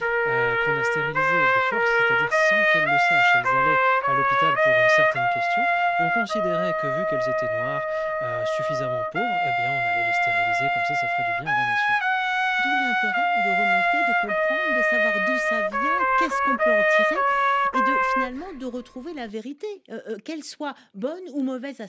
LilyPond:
\new Staff \with { instrumentName = "trumpet" } { \time 4/4 \tempo 4 = 105 ais'2 c''4 ais'4 | dis''4 f''4 c''4 cis''4 | dis''4 f''2 dis''4~ | dis''1 |
f''1 | gis''4 fis''2 f''4~ | f''4 dis''2~ dis''8 cis''8 | c''8 cis''8 dis''4 cis''4 c''4 | }